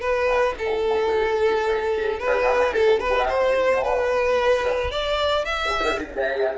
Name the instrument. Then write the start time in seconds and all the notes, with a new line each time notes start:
violin
0.00 B4
0.58 A4
2.19 B4
2.73 A4
3.00 B4
3.29 C5
3.84 B4
4.91 D5
5.44 E5